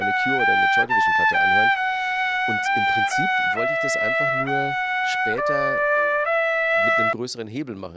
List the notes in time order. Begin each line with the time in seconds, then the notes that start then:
0.00 F#5
0.39 G5
0.89 A5
1.34 G5
1.76 F#5
2.64 G5
3.10 F#5
3.55 E5
4.46 F#5
5.36 D5
6.25 E5